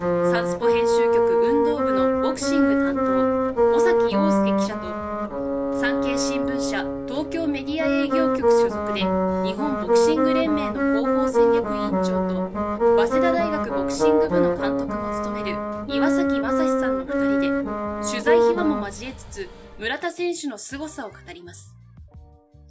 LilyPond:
\new Staff \with { instrumentName = "bassoon" } { \time 4/4 \tempo 4 = 102 f4 ais2 c'4 | cis'4 c'4 ais4 g4 | gis4 cis2.~ | cis4~ cis16 cis'8 c'8 ais8 gis8 fis8.~ |
fis16 gis8 ais8 c'8 gis8 cis'8 c'8 ais8 gis16~ | gis16 fis4 gis8 ais8 c'8 gis8 cis8 dis16~ | dis16 f8 cis8 gis4.~ gis16 cis'4 | c'4 cis'4 gis4 ais8 gis8 | }